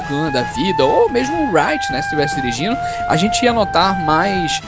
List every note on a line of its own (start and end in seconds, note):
0.00 0.51 G#5
0.52 1.03 A5
1.04 1.54 G#5
1.54 2.56 G5
2.56 3.59 F5
3.60 4.59 G5